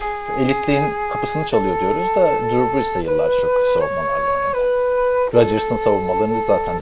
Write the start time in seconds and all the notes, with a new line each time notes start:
0.00 G#4
1.51 A4
3.06 B4
3.80 C#5
4.53 B4
5.32 A4